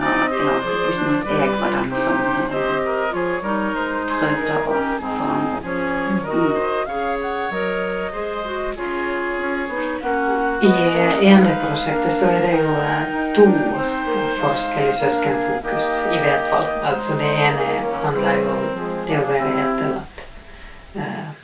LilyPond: <<
  \new Staff \with { instrumentName = "flute" } { \time 4/4 \tempo 4 = 96 dis''4 d''2 c''4 | dis''4 cis''4 c''4 ais'4 | gis'4 cis''4 dis''4 f''8 fis''8 | dis''2 cis''2 |
fis''4 dis''4 f''2 | g''2. f''4~ | f''4 dis''2 c''4 | ais'4 c''8 ais'8 gis'4 g'4 | }
  \new Staff \with { instrumentName = "oboe" } { \time 4/4 d''8 c''4. b'4 g'4 | c''8 ais'8 gis'8 ais'4 gis'4 g'8 | dis'4 gis'4 ais'8 c''8 cis''4~ | cis''4 c''4 gis'2 |
fis'2 b'4 ais'4~ | ais'2 c''2 | ais'8 gis'8 g'2 dis'4~ | dis'8 cis'8 c'4. d'8 e'4 | }
  \new Staff \with { instrumentName = "clarinet" } { \time 4/4 dis'8 g'8 gis'8 d'8 g'8 f'8 dis'4 | g'4 f'8 dis'2 cis'8 | c'4 cis'4 fis'4 gis'4 | ais'4 gis'8 fis'8 f'4. dis'8 |
cis'4 b8 cis'8 dis'4 d'4 | dis'1 | d'4 ais2 gis4 | ais4 g4 gis8 ais8 c'4 | }
  \new Staff \with { instrumentName = "bassoon" } { \time 4/4 c'4 f4 g4 c4 | c'4 f8 g8 gis4 dis4 | gis,4 f4 dis4 cis4 | fis4 gis4 cis4 cis'8 b8 |
ais4 b8 ais8 gis4 ais4 | dis4 dis'8 d'8 c'8 ais8 gis4 | ais4 dis2 gis4 | dis4 e4 f4 c4 | }
>>